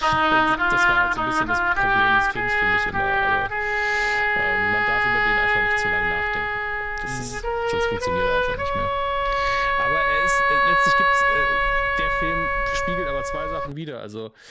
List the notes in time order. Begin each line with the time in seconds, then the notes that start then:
0.01 D#4
0.57 F4
1.15 D#4
1.47 F4
1.75 G4
2.35 G#4
2.92 G4
3.49 G#4
7.43 A#4
8.00 B4
8.57 C#5